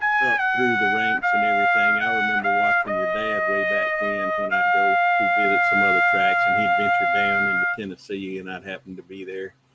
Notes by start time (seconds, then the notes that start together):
0.00 G#5
0.38 F#5
1.22 F5
2.00 F#5
2.43 F5
2.86 D#5
4.50 F5